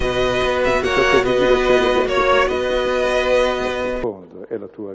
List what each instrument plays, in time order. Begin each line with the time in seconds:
0.00 cello B2, viola F#4, violin B4 D#5
0.43 cello B3
0.64 violin E5
0.82 cello A#3, violin C#5 F#5
1.23 cello B3, violin B4 D#5
2.05 cello A#3, violin C#5
2.47 cello B3, violin B4 D#5